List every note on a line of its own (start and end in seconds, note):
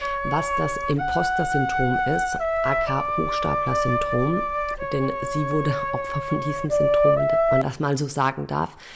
0.00 0.94 C#5
0.97 2.39 F#5
2.39 2.86 E5
2.86 4.77 D5
4.77 6.68 C#5
6.68 7.16 D5
7.16 7.61 E5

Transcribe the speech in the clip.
was das Imposter-Syndrom ist, aka Hochstapler-Syndrom denn sie wurde Opfer von diesem Syndrom, wenn man das mal so sagen darf,